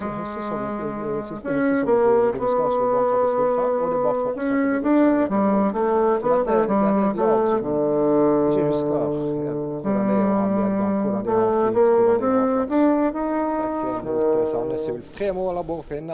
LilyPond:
\new Staff \with { instrumentName = "bassoon" } { \time 4/4 \tempo 4 = 128 gis2. cis'4 | ais4 b2.~ | b4~ b16 cis'4 d'4 g8.~ | g16 a4 b8 a8 g4 a8.~ |
a16 d2.~ d8.~ | d4 g2. | a4 ais4 c'4 d'4 | dis'2 dis2 | }